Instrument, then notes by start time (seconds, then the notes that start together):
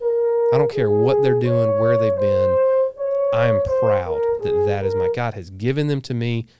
horn
0.00 A#4
0.72 G#4
1.43 C#5
2.16 C5
2.96 C#5
3.67 C5
4.06 A#4
4.40 G#4
4.80 A#4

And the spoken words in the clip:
I don't care what they're doing, where they've been. I am proud that that is my God has given them to me.